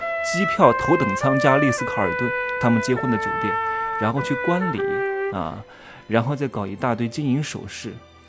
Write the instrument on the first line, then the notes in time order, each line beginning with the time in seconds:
trumpet
0.00 E5
0.61 C5
1.20 D5
1.77 B4
2.95 A4
4.16 B4
4.60 A4
4.77 G4